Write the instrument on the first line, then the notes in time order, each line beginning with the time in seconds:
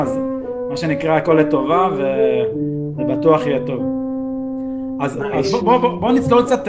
tuba
0.02 C4
0.43 B3
0.85 C#4
1.30 D4
1.70 G3
2.14 A3
2.52 D3
2.97 D4
3.38 B3
3.77 C4
5.17 G#3
5.40 G3
5.60 F3
6.05 A#3
6.22 C4
6.45 C#4